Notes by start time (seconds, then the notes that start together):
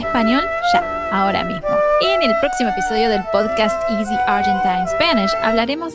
0.01 E5
0.62 F5
0.81 E5
1.62 D5
2.02 E5
2.42 F#5
3.23 E5
4.04 F#5
4.84 E5